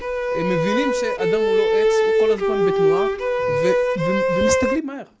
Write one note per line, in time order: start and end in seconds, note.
0.00 1.18 B4
1.18 2.38 A4
2.38 3.18 G4
3.19 3.97 B4
3.97 4.77 C5